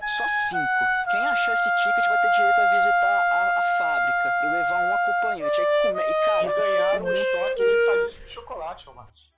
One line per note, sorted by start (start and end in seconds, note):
0.00 0.52 G#5
0.52 1.05 F#5
1.05 5.38 F5
5.39 5.93 D5
5.93 6.45 D#5
6.45 6.99 D5
7.02 7.56 C5
7.56 8.10 A#4